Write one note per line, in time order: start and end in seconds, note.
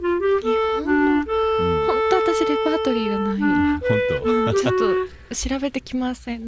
0.00 0.19 F4
0.19 0.40 G4
0.42 0.83 A4
0.83 1.25 D4
1.25 3.35 A4
3.37 3.79 D4
3.81 4.21 B4
4.21 4.52 A4
4.52 4.62 G4
4.64 5.06 F#4